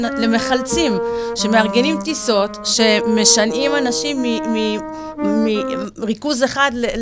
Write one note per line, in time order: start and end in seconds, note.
0.01 0.36 C#4
0.36 0.68 C4
0.68 1.37 A#3
1.37 2.05 G3
2.05 2.74 G#3
2.76 3.45 A#3
3.45 4.14 D#3
4.14 5.16 D#4
5.16 5.50 D4
5.53 5.85 C4